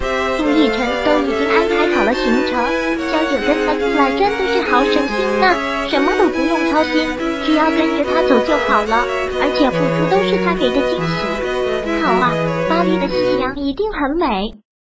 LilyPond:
<<
  \new Staff \with { instrumentName = "violin" } { \time 4/4 \tempo 4 = 142 e''4 f''2 e''4 | f''8 g''8 a''4 gis''4 fis''4~ | fis''4 f''4 fis''4 gis''4~ | gis''4 e''4 fis''4 gis''4 |
fis''4 e''2 dis''4 | e''4 fis''8 e''8 dis''4 cis''4~ | cis''4 dis''4 e''4 dis''4 | e''4 dis''8 cis''4. b'4 | }
  \new Staff \with { instrumentName = "violin" } { \time 4/4 c''2 d''4 a'4~ | a'8 b'8 c''8 b'4. cis''4 | gis'2 ais'4 gis'4 | c''4 cis''4 b'2~ |
b'2 ais'4 b'4~ | b'4 cis''4 b'2 | ais'4 b'2.~ | b'8 ais'8 b'4. ais'8 fis'4 | }
  \new Staff \with { instrumentName = "viola" } { \time 4/4 g'4 a'4 g'4. a'8 | f'4 fis'4 e'2 | dis'4 cis'2 dis'4 | gis'2 fis'4 e'4 |
dis'4 e'8 dis'8 e'4 fis'4 | gis'4 fis'2 gis'4 | fis'2 gis'4 fis'4 | e'8 fis'8 gis'4 fis'8. e'16 dis'4 | }
  \new Staff \with { instrumentName = "cello" } { \time 4/4 c'4 a4 b4 cis'4 | d'4 dis'4 e'4 ais4 | c'4 cis'4 ais4 c'4 | gis4 cis'4 dis'4 e'4 |
b4 cis'2 b4 | ais8 gis8 ais4 b4 e4 | fis4 b4 e8 gis8 b8 a8 | gis8 fis8 e4 fis4 b,4 | }
>>